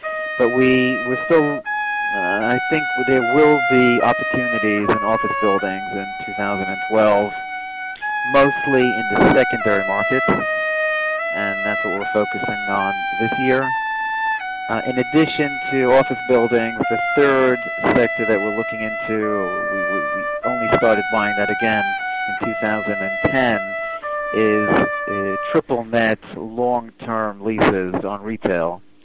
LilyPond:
\new Staff \with { instrumentName = "trumpet" } { \time 4/4 \tempo 4 = 75 dis''2 gis''4 fis''4 | f''4 dis''4 cis''4 fis''4~ | fis''2 gis''4 fis''4 | e''4 dis''4 e''4 fis''4 |
g''4 a''4 fis''2~ | fis''4 f''8 e''2~ e''8 | d''4. e''8 fis''4 g''8 fis''8 | e''2 d''2 | }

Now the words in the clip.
but we we're still. Uh, I think there will be opportunities in office buildings in 2012, mostly in the secondary market, and that's what we're focusing on this year. Uh, in addition to office buildings, the third sector that we're looking into, we, we, we only started buying that again in 2010, is uh, triple net long-term leases on retail.